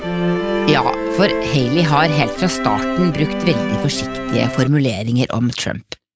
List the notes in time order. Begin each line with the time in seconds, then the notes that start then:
0.00 F3 F4 A4 D5
0.39 G3
0.79 A3 E4 C5
1.56 B3 D4 G4 D5
2.34 C4 E5
3.12 G3 B3 D5
3.90 C3 C4 E5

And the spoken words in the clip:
Ja, for Haley har helt fra starten brukt veldig forsiktige formuleringer om Trump,